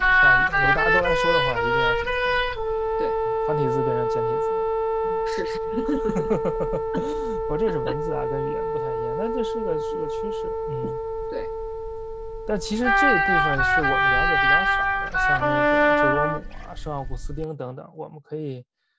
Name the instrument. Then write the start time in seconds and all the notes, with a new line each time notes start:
oboe
0.00 F#4
0.52 G4
0.76 A4
1.03 B4
1.55 A#4
2.05 B4
2.56 A4
12.83 G4
13.57 F#4
13.82 G4
15.13 F#4
15.40 D4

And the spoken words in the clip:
大语言，如果大家都来说的话，一定要简化。对，繁体字变成简体字。是是。不，这是文字啊，跟语言不太一样，但这是个是个趋势。嗯， 对。但其实这部分是我们了解比较少的，像那个哲罗姆啊、圣奥古斯丁等等，我们可以。